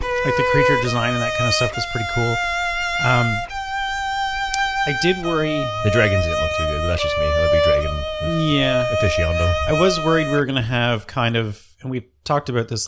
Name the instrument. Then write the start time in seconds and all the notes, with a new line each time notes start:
violin
0.02 B4
0.84 D#5
1.73 F5
3.49 G5
5.23 D#5
6.98 D5
7.80 D#5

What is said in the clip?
like the creature design and that kind of stuff was pretty cool. Um I did worry The dragons didn't look too good, but that's just me. I'm a big dragon yeah. aficionado. I was worried we were going to have kind of, and we talked about this